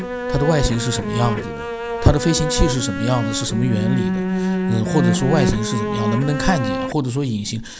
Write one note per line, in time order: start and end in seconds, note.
0.00 0.69 B3
0.73 1.03 A#3
1.03 1.37 G#3
1.40 2.09 A#3
2.09 2.76 B3
2.76 3.45 C#4
3.49 4.84 F#3
4.84 5.18 F3
5.18 5.52 F#3
5.54 6.21 G#3
6.21 6.90 C4